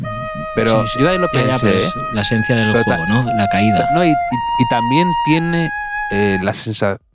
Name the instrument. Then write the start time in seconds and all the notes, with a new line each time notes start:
flute
0.02 D#5
2.16 G#5
3.25 F5
4.31 A#5
5.35 G#5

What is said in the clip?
Pero Sí, sí. yo de ahí lo Ya, ya, pensé, pero ¿eh? es la esencia del juego, ¿no? La caída. No, y, y- y también tiene eh, la sensación.